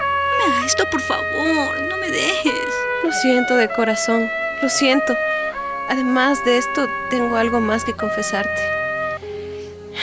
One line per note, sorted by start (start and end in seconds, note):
0.00 0.60 C#5
0.60 2.44 D#5
2.45 3.06 B4
3.07 3.68 F#5
3.69 4.90 E5
4.90 5.52 D#5
5.53 7.98 C#5
7.98 9.17 D#5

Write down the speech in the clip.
No me hagas esto, por favor. No me dejes. Lo siento de corazón. Lo siento. Además de esto, tengo algo más que confesarte.